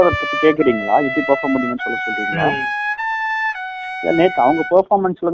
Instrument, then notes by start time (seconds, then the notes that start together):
trumpet
0.00 D5
0.59 E5
1.78 F#5
2.37 G#5
2.97 A5
3.54 F#5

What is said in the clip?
ஆர்டர் பத்தி கேக்குறீங்களா? எப்படி பெர்ஃபார்ம் பண்ணீங்கன்னு சொல்ல சொல்றீங்களா? நேத்து அவங்க பெர்ஃபார்மன்ஸ்ல